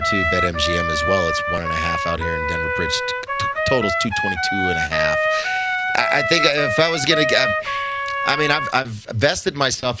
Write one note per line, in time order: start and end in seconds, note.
0.00 0.52 E5
0.54 1.63 D5
1.63 2.17 C#5
2.19 3.27 B4
3.27 3.54 C#5
3.54 3.80 D#5
3.80 4.07 E5
4.10 4.36 G#5
4.36 4.90 F#5
4.91 5.43 D#5
5.43 5.98 F#5
5.98 6.52 E5
6.56 6.82 D#5
6.82 6.93 E5
6.93 7.07 F#5
7.09 7.64 D#5
7.65 8.74 C#5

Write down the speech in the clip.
too. BetMGM as well. It's one and a half out here in Denver Pritch. T- totals 222 and a half. I think if I was going to, I mean, I've I've vested myself.